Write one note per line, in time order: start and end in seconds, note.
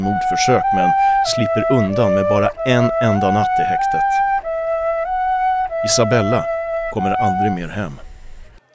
0.00 0.63 F#5
0.63 1.25 G5
1.25 1.88 E5
1.88 2.51 D5
2.56 3.15 E5
3.15 3.78 F#5
3.78 4.41 G5
4.43 5.04 E5
5.04 5.68 F#5
5.68 6.95 E5
6.95 7.58 F#5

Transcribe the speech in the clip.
mordförsök men slipper undan med bara en enda natt i häktet. Isabella kommer aldrig mer hem.